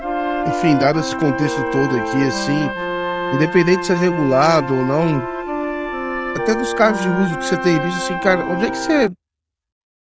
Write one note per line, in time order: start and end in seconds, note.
0.00 0.93 D4
0.00 0.89 F4
0.00 0.45 C5
0.00 0.91 F5
0.46 0.91 B4
0.89 1.38 C4
0.89 2.71 E4
0.89 5.46 C5
0.89 2.73 G5
1.38 1.83 A#3
1.84 2.29 A3
2.30 2.74 G3
2.74 4.54 F3
2.74 8.16 F4
2.74 6.36 A5
4.54 4.99 F4
4.99 5.45 E4
5.45 5.90 D4
5.45 6.83 D5
5.90 6.36 C4
6.36 6.81 A#3
6.36 9.07 G5
6.82 7.28 G3
6.82 7.29 A#4
7.28 8.19 C4
7.28 8.65 C5
8.16 9.07 C3
8.16 9.07 E4
8.66 9.07 A#4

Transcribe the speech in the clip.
enfim, dado esse contexto todo aqui, assim, independente de ser regulado ou não, até dos casos de uso que você tem visto, assim, cara, onde é que você.